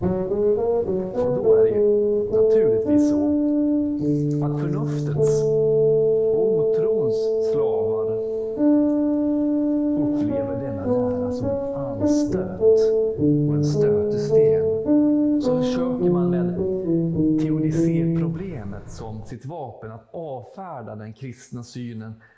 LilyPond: \new Staff \with { instrumentName = "tuba" } { \time 4/4 \tempo 4 = 105 fis8 gis8 ais8 fis8 b8 a8 gis4 | a4 d'2 d4~ | d4 a2.~ | a2. d'4~ |
d'2 cis'4 b4 | cis'4 d'8 fis8 a4 d4 | gis4 a4 d'4 b4 | f4 fis8 e8 dis4 e4 | }